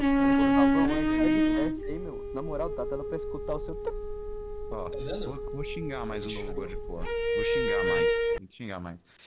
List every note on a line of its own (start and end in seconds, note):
0.00 0.88 C#4
0.88 1.76 D#4
1.76 7.05 G#4
7.05 8.38 A#4